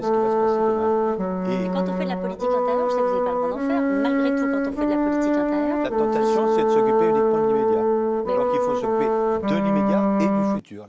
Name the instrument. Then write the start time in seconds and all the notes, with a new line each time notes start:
bassoon
0.00 A3
1.17 F#3
2.39 B3
3.53 C#4
4.75 D4
5.89 A3
8.24 B3
8.81 A3
9.41 G3